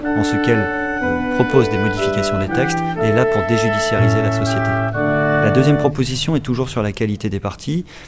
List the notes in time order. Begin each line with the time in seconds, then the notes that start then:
0.00 D4 A4 F#5
0.52 C#4
1.00 B3 B4
1.48 A3
1.96 G3 E5
2.47 E3 G4 F#5
2.70 G5
2.94 A3 A4 E5
3.92 A2 C#4
4.44 G4
4.92 D3 A3 F#4 D5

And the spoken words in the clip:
en ce qu'elle euh, propose des modifications des textes, est là pour déjudiciariser la société. La deuxième proposition est toujours sur la qualité des parties.